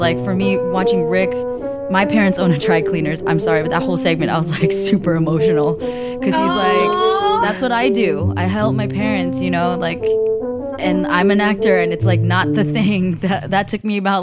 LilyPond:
\new Staff \with { instrumentName = "tuba" } { \time 4/4 \tempo 4 = 150 b,4 b4 ais4 b4 | cis'4 d'8 cis'8 b8 a8 g8 fis8 | g8 a8 b8 c'4 f4 g8~ | g8 e4 a4 b4 c'8~ |
c'8 gis4 a8 g8 fis4 g8~ | g8 g,4 c4 c'4. | b4 a4 b8 cis'8 d'4 | g4 a4 a,4 d4 | }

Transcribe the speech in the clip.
Like for me, watching Rek. My parents own a dry cleaners. I'm sorry, but that whole segment, I was like super emotional because he's like, that's what I do. I help my parents, you know, like and I'm an actor and it's like not the thing that that took me about